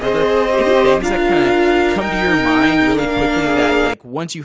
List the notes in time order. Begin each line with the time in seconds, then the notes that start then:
0.00 C4 G#4 C5 D#5
0.51 G4
1.00 D4 F4 A#4 F5
1.98 D#4 G5
2.94 A#3 D4 F5
3.44 G#4